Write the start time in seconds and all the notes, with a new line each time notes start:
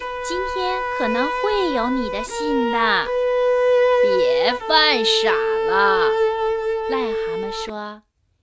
0.00 B4
2.29 A#4
3.06 B4
4.60 A4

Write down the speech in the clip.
今天可能会有你的信的。”别犯傻了，癞蛤蟆说